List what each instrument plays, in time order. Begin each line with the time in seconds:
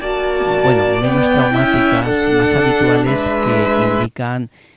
0.00 cello A#3, viola F#4, violin D5 A5
1.02 viola B3, cello B3, violin G5
1.51 cello C#4, viola E4, violin E5
2.02 cello D4, viola D4, violin A4 F#5
3.05 cello G#3, violin B4 E5